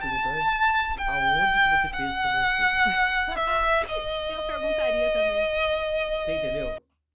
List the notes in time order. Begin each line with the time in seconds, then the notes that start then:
0.00 A5
0.98 G5
1.93 F#5
3.35 E5
3.88 D#5